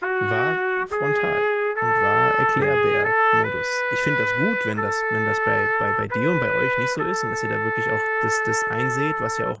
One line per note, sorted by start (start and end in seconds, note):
0.02 0.89 F#4
0.91 1.76 G#4
1.76 2.61 A4
2.61 3.04 G#4
3.04 3.43 A4
3.43 4.74 B4
4.76 6.07 A4
6.10 6.97 B4
6.98 9.55 A4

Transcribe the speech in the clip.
war frontal und war Erklärbär-Modus. Ich finde das gut, wenn das, wenn das bei, bei, bei dir und bei euch nicht so ist und dass ihr da wirklich auch das, das einseht, was ja auch